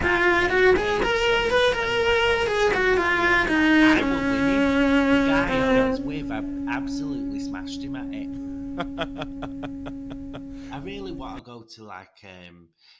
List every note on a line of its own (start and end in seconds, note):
0.02 0.49 F4
0.49 0.74 F#4
0.76 1.01 G#4
1.02 1.50 A#4
1.50 1.72 B4
1.72 2.47 A#4
2.47 2.71 G#4
2.73 2.97 F#4
2.97 3.46 F4
3.47 3.97 D#4
3.98 5.47 C#4
5.48 5.95 C4
5.95 11.39 C#4